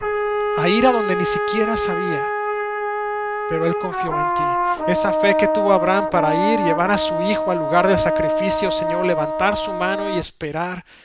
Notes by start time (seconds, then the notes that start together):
0.01 G#4
3.91 F#4
4.10 F4
4.78 D#4
6.12 D4
6.83 D#4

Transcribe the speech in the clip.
a ir a donde ni siquiera sabía. Pero él confió en ti. Esa fe que tuvo Abraham para ir, llevar a su hijo al lugar del sacrificio, Señor, levantar su mano y esperar